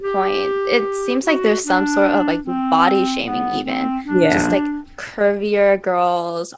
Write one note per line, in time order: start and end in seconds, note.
0.00 1.20 G4
1.23 1.63 F#4
1.63 2.43 D4
2.43 3.23 C4
3.23 3.63 B3
3.63 4.03 C4
4.04 4.84 D4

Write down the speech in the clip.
point. It seems like there's some sort of like body shaming even. Yeah. just like curvier girls